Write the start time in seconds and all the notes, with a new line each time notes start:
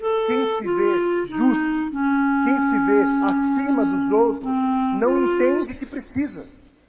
0.00 A4
0.63 F4
1.28 D#4
1.90 C#4
4.41 C4
5.03 F4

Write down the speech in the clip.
quem se vê justo, quem se vê acima dos outros, não entende que precisa